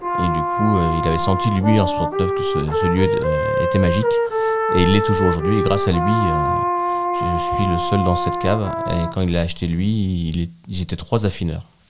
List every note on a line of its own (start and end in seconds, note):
0.00 1.61 F4
1.61 2.11 D4
2.11 2.65 G4
2.71 2.97 A4
2.97 3.23 A#4
3.23 4.02 C5
4.02 4.29 A#4
4.30 5.38 A4
5.38 5.92 G4
5.92 8.62 F4
8.62 9.16 E4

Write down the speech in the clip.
Et du coup, euh, il avait senti, lui, en 69, que ce, lieu était magique. Et il l'est toujours aujourd'hui. Et grâce à lui, je suis le seul dans cette cave. Et quand il l'a acheté, lui, il ils étaient trois affineurs